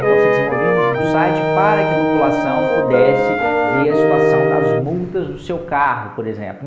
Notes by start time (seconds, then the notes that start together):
0.00 G#3 G#4 B4 D#5
0.48 A#3 A#4 D5
0.76 F4
0.94 D#3 D#4 G5
1.93 D#4
2.22 D4
2.42 C4 C5
2.67 A#3
2.91 G#3 F5
3.40 A#3 D4 A#4
3.64 G#4
3.86 D#3 A#3 G4 D#5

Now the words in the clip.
Então você desenvolvia um site para que a população pudesse ver a situação das multas do seu carro, por exemplo.